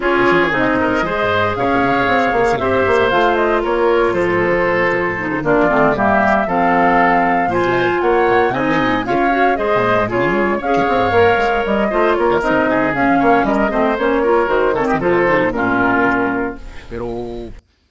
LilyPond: <<
  \new Staff \with { instrumentName = "flute" } { \time 4/4 \tempo 4 = 116 cis''4 dis''2 f''4~ | f''4 e''4 f''8 dis''8 cis''4 | c''2~ c''8 d''4 e''8~ | e''8 f''2 gis''4 fis''8~ |
fis''8 gis''4 f''4 dis''4 cis''8~ | cis''8 f''2 dis''4 cis''8 | dis''4 f''4 dis''4 cis''4 | c''8 cis''16 dis''16 c''4 ais'2 | }
  \new Staff \with { instrumentName = "oboe" } { \time 4/4 gis'4. ais'8 c''4 cis''4~ | cis''4 c''2 ais'4 | a'2~ a'8 f'4 g'8~ | g'8 a'2 c''4 cis''8~ |
cis''8 dis''4 cis''4 c''4 gis'8~ | gis'8 cis''2~ cis''8 c''8 ais'8~ | ais'8 gis'4 cis''8 ais'8 c''4 ais'8~ | ais'8 a'16 g'16 a'4 f'2 | }
  \new Staff \with { instrumentName = "clarinet" } { \time 4/4 f'4 dis'4 gis'2~ | gis'4 g'4 f'2~ | f'2 dis'8 d'8 c'8 ais8~ | ais8 c'2 f'4.~ |
f'8 dis'4 f'8 fis'8 gis'4 f'8~ | f'8 gis'4 ais'4. f'4 | dis'4 cis'4. c'8 cis'8 f'8 | fis'8 c'8 f'8 dis'8 cis'2 | }
  \new Staff \with { instrumentName = "bassoon" } { \time 4/4 cis'4 c'4 gis4 cis'4 | c'8 ais8 c'8 ais8 a4 ais4 | f2~ f8 ais8 a8 g8~ | g8 f2. ais8~ |
ais8 c'4 cis'4 gis4 cis8~ | cis8 cis'8 c'8 ais8 gis8 g8 a8 ais8 | c'4 cis'8 ais8 g8 a8 ais4 | dis4 f4 ais,2 | }
>>